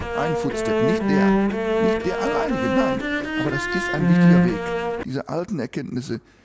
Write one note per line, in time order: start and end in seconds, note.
0.00 0.49 A#3
0.52 1.00 A3
1.00 1.50 G3
1.51 2.00 A3
2.00 2.49 A#3
2.49 2.99 C4
3.00 3.24 D4
3.24 3.49 D#4
3.49 3.99 F4
3.99 4.48 F3
4.48 4.98 A#3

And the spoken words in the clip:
Ein Footstep, nicht der. Nicht der alleinige, nein. Aber das ist ein wichtiger Weg. Diese alten Erkenntnisse,